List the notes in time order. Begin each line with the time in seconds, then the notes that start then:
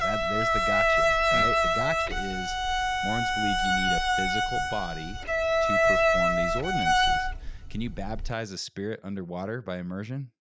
0.00 E5
2.10 F#5
5.27 E5
6.62 F#5